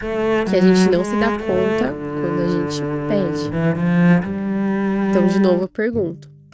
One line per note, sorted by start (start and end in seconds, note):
0.01 0.46 A3
0.46 0.93 F#3
0.93 1.39 G#3
1.39 1.86 A3
1.88 3.52 D3
3.52 3.75 E3
3.75 4.22 F3
4.22 5.63 G3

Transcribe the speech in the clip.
que a gente não se dá conta quando a gente pede. Então, de novo, eu pergunto: